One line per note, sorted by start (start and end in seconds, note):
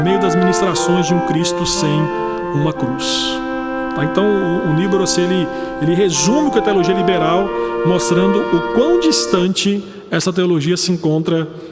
0.00 0.71 A3
0.00 0.34 C4
0.00 0.72 A4
0.00 0.67 F5
0.38 1.06 F4
0.72 1.05 E3
0.72 1.06 A#4
0.72 1.37 G5
1.05 1.39 C3
1.05 1.36 E4
1.05 7.45 C5
1.36 1.73 F3
1.36 2.71 F4
1.36 2.71 A5
1.74 2.07 G3
2.08 2.41 A3
2.41 2.73 F3
2.72 6.10 C4
2.72 6.09 E4
2.72 6.11 G5
6.10 6.77 F3
6.10 6.45 F4
6.10 6.44 A5
6.44 6.77 E4
6.44 6.77 G5
6.77 7.46 A3
6.77 9.46 F4
6.77 7.43 F5
7.43 9.46 A#3
7.43 9.46 A#4
7.43 9.45 D5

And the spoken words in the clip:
meio das ministrações de um Cristo sem uma cruz. Tá? Então, o, o Níboros, ele, ele resume com a teologia liberal, mostrando o quão distante essa teologia se encontra